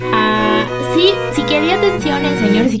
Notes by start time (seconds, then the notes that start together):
0.00 B2 D#4 F#4 B4
0.35 E4 C#5
0.65 B3 F#4 B4 D#5
0.99 A#3
1.33 G#3 G#4 F5
1.99 F#3 C#4 A#4 F#5
2.34 D#4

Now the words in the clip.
ah, sí, si quería atención el señor sí